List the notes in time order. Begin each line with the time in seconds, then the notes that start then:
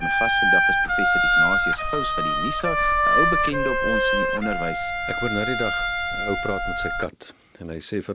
0.00 G5
0.88 F5
1.77 D#5
2.63 D5
3.52 C5
4.40 F5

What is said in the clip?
My gas vandag is professor Ignatius Gous van die NISA, 'n ou bekende op ons in die onderwys. Ek hoor nou die dag 'n ou praat met sy kat en hy sê vir